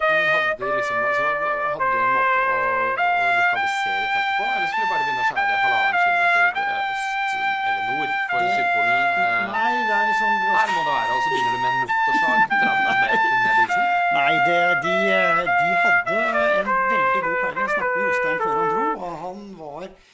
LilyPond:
\new Staff \with { instrumentName = "trumpet" } { \time 4/4 \tempo 4 = 101 dis''4 d''2 c''4~ | c''4 f''4 g''2 | a''4 g''4 f''4 g''4~ | g''2 f''2 |
a''2 ais''2 | a''4 g''4 a''4 f''4~ | f''4 e''4 f''4 e''8 d''8 | c''4 b'8 c''16 d''16 b'4 a'4 | }